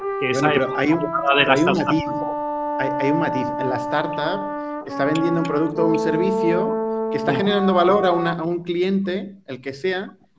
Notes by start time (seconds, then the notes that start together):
0.00 G4
0.87 E4
1.76 D4
4.85 C#4
5.72 A3
7.48 F#4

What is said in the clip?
que esa Bueno, pero hay un, de la hay un matiz. Hay, hay un matiz. La startup está vendiendo un producto o un servicio que está generando valor a, una- a un cliente, el que sea,